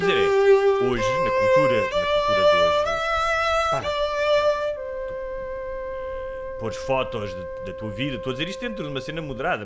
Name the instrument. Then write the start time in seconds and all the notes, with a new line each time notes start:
violin
0.00 G4
0.97 C5
1.90 D5
2.85 E5
3.82 D5
4.76 C5